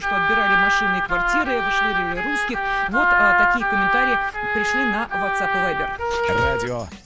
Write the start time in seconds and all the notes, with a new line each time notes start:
0.01 G4
1.08 F4
1.44 G4
2.15 G#4
2.53 G4
2.92 F4
3.59 G4
4.33 G#4
5.10 G4
5.98 A#4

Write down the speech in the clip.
что отбирали машины и квартиры, вышвыривали русских. Вот э, такие комментарии пришли на WhatsApp и Viber. Радио